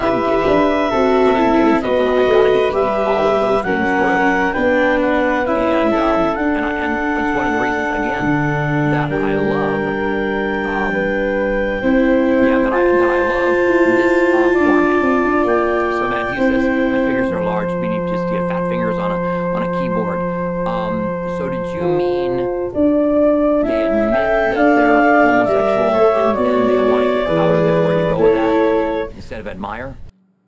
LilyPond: <<
  \new Staff \with { instrumentName = "clarinet" } { \time 4/4 \tempo 4 = 66 e''2 dis''4 e''4 | fis''4 g''8 fis''8 e''4 fis''4~ | fis''2 g''2~ | g''2 a''2~ |
a''4 g''2 a''4~ | a''1~ | a''2~ a''8 g''8 f''4 | e''4 d''2 cis''4 | }
  \new Staff \with { instrumentName = "flute" } { \time 4/4 b'4 a'4 b'2 | ais'4 b'4. a'4.~ | a'2 ais'2 | b'4 c''2. |
d''2 c''2~ | c''1~ | c''4 d''4 e''4 d''4~ | d''8 cis''4. b'4 a'4 | }
  \new Staff \with { instrumentName = "viola" } { \time 4/4 g'4 fis'8 e'8 fis'4 g'4 | cis'4 d'4 e'4 d'4~ | d'1~ | d'4 e'4 f'2~ |
f'2 e'4 f'4~ | f'1~ | f'2 e'8 a'4. | ais'8 a'16 g'16 fis'4 gis'4 e'4 | }
  \new Staff \with { instrumentName = "tuba" } { \time 4/4 e'8 d'8 c'4 b8 a8 g4 | fis4 b4 cis'4 d'4~ | d'4 d4 g2~ | g4 c'4 f'4 e'4 |
d'8 c'16 d'16 ais4 c'4 f4~ | f1 | f'4 d'4 cis'4 d'4 | g8 a8 b4 e4 a4 | }
>>